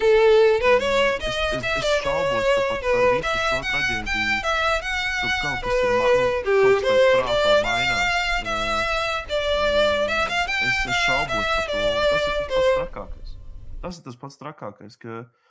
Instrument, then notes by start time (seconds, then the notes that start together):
violin
0.00 A4
0.60 B4
0.79 C#5
1.20 D#5
1.63 E5
1.82 D5
2.03 C#5
2.81 B4
3.22 E5
3.62 F#5
4.06 G5
4.43 E5
4.81 F#5
5.62 B4
6.44 G4
6.83 C5
7.27 D5
7.63 F5
8.44 E5
9.29 D5
10.07 E5
10.28 F5
10.47 G5
10.87 F5
11.28 E5
11.67 D5
12.48 C5